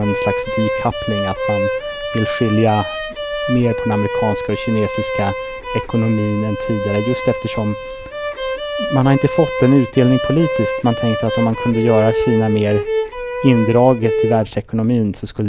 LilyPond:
\new Staff \with { instrumentName = "violin" } { \time 4/4 \tempo 4 = 133 b'4 c''4 d''4 c''4 | d''2 dis''4 d''4 | b'2 c''2~ | c''8 b'8 c''2.~ |
c''2 d''8 c''8 d''4 | c''2 d''4 c''4 | d''4 c''8 b'8 a'2 | gis'8 a'8 b'2 a'4 | }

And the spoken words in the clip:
en slags decoupling, att man vill skilja mer på den amerikanska och kinesiska ekonomin än tidigare, just eftersom man har inte fått en utdelning politiskt. Man tänkte att om man kunde göra Kina mer indraget i världsekonomin så skulle